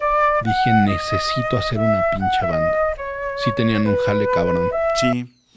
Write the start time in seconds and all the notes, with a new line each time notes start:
0.00 D5
0.44 F#5
0.86 D#5
1.74 E5
2.19 F#5
2.41 E5
2.51 D#5
2.97 C#5
3.84 B4
4.71 E5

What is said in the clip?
dije, necesito hacer una pinche banda. Sí tenían un jale cabrón. Sí.